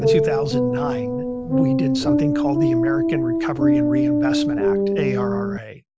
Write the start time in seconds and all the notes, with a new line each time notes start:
0.00 A3
0.50 B3
1.50 C4
2.04 D4
2.53 E4
3.57 D4
4.58 G3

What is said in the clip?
the 2009, we did something called the American Recovery and Reinvestment Act, ARRA.